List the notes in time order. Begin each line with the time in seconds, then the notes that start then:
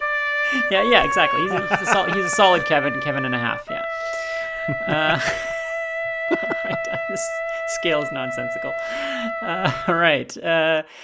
0.00 D5
0.75 C#5
1.45 D5
3.67 E5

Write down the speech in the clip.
yeah, yeah, exactly. He's a, he's a, solid, he's a solid Kevin, Kevin and a half. Yeah. Uh, all right, this scale is nonsensical. Uh, all right, uh,